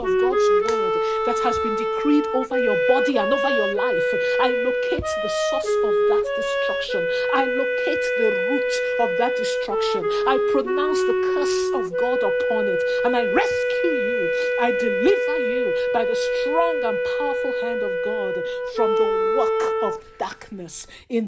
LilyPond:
\new Staff \with { instrumentName = "clarinet" } { \time 4/4 \tempo 4 = 96 fis'8 gis'8 a'2. | b'4 cis''4 b'2 | dis''4 gis'4 cis''4 b'4~ | b'2.~ b'8 a'8 |
gis'4 fis'2 b'4~ | b'1~ | b'1~ | b'2 a'2 | }